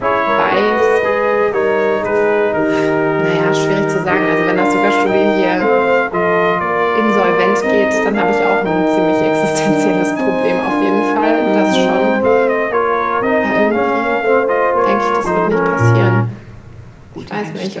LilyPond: <<
  \new Staff \with { instrumentName = "trumpet" } { \time 4/4 \tempo 4 = 118 cis''4 dis''2 cis''4 | b'4 ais'2. | dis''4 f''4 g''4 f''4 | dis''4 d''2 dis''4 |
f''4 g''2. | gis''2 g''2 | f''8 dis''8 cis''4 dis''4 f''4~ | f''8 dis''8 cis''4 c''8 ais'4. | }
  \new Staff \with { instrumentName = "horn" } { \time 4/4 gis'8 ais'8 b'2 ais'4 | gis'4 g'2. | ais'2. c''4 | a'4 ais'2~ ais'8 a'8 |
ais'1 | c''4 ais'2 c''4~ | c''4 ais'4. gis'4 ais'8 | c''4. ais'8 a'4 f'4 | }
  \new Staff \with { instrumentName = "trombone" } { \time 4/4 e'4 fis'4 gis'4 dis'4~ | dis'1 | g'4 f'4 dis'4 c'4 | f'2. dis'4 |
d'4 dis'2.~ | dis'4 f'4 dis'2 | c'4 f'4 dis'4 cis'4 | c'8 f'4. dis'8 cis'4. | }
  \new Staff \with { instrumentName = "tuba" } { \time 4/4 cis'4 b8 a8 gis4 g4 | gis4 dis2. | dis'4 d'4 dis'4 a4 | f4 ais2 c'4 |
ais4 dis'4 dis4 d'4 | c'4 d'4 dis'4 c'4 | a4 ais4 c'4 cis'4 | a4 ais4 f4 ais,4 | }
>>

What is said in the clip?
weiß, naja, schwierig zu sagen. Also wenn das Yoga-Studio hier insolvent geht, dann habe ich auch ein ziemlich existenzielles Problem auf jeden Fall. Das schon. Aber irgendwie denke ich, das wird nicht passieren. Gut, ich weiß nicht.